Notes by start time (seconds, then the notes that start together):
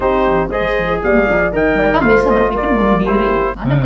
0.00 C4 D#4 G4 C5
0.49 G#3 G#4 C5 D#5
1.02 G3 D5 F5
1.28 F3
1.52 D#3 A#4 D#5 G5
1.77 D5
1.99 A3 F4 C5 F5
2.29 D#5
2.51 A#3 A#4 D5
3.03 E4 G4 C5